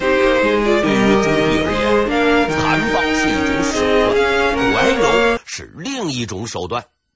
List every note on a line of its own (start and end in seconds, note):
0.00 0.20 C4
0.00 0.63 D#4
0.00 0.42 G4
0.00 0.61 C5
0.21 0.41 A#3
0.41 0.83 G#3
0.41 0.83 G#4
0.64 0.81 F4
0.64 0.84 D5
0.81 1.23 G3
0.81 1.64 G4
0.81 1.65 A#4
0.81 2.09 D#5
1.23 1.64 D#3
1.64 2.07 G#3
1.64 2.06 G#4
1.64 2.10 C5
2.06 2.47 A#3
2.06 2.47 D4
2.06 3.72 A#4
2.06 2.49 F5
2.47 2.88 D#3
2.47 4.13 D#4
2.47 3.71 G5
2.88 3.29 D#4
3.33 3.74 C#4
3.71 4.12 C4
3.71 4.53 G#4
3.71 4.12 D#5
4.12 4.53 C#4
4.12 4.75 C#4
4.12 4.56 F5
4.53 5.36 A#3
4.53 4.74 A#4
4.53 4.98 F#5
4.76 4.98 C4
4.76 4.95 C5
4.95 5.37 A#3
4.95 5.36 C#5
5.01 5.37 F5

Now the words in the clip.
对于朱棣而言，残暴是一种手段，怀柔是另一种手段。